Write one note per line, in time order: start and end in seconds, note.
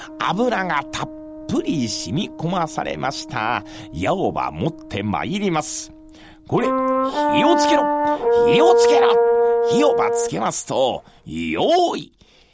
0.00 6.58 D#4
6.60 7.12 C4
7.13 8.19 D4
8.21 10.32 A#3